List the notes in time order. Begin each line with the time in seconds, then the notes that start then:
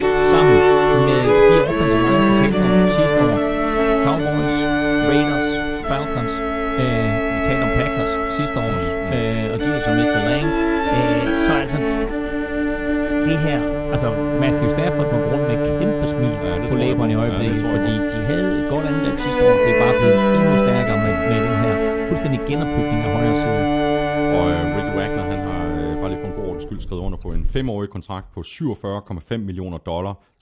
0.00 D3 D4 F#4 A4
1.22 G#4 B4
1.63 A3 E4 A4 C#5
2.08 G3
2.49 F#3 D4 D5
2.90 D3
3.33 A3 E5
3.76 C#4
4.17 D3 D4 F#5
5.83 A3 C#4 E5
9.59 D4 F#5
10.40 C#4 E4 A5
10.85 D4
11.24 E4 G5
11.64 A3 C#4 F#5
12.09 D4
13.71 D3
17.50 D4
18.76 C#4
19.18 B3 B4
19.57 A3
20.01 G3 E5
20.84 A3 C#4 A4
22.50 D3 D4 F#5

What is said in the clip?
sammen med de offensive lines, vi talte om sidste år. Cowboys, Raiders, Falcons. Øh, vi talte om Packers sidste år, mm, mm. Øh, og de har så mistet Lang. Øh, så altså, det her, altså Matthew Stafford må gå rundt med et kæmpe smil Ja, på læberne i. Ja, øjeblikket, jeg fordi de havde et godt angreb sidste år. Det er bare blevet endnu stærkere med, mm. med den her fuldstændig genopbygning af højre side. Og øh, Ricky Wagner, han har øh, bare lige for en god ordens skyld skrevet under på en femårig kontrakt på 47,5 millioner dollar.